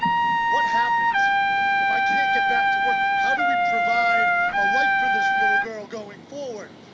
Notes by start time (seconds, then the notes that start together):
0.00 A#5
1.13 G5
3.38 F5
4.52 G5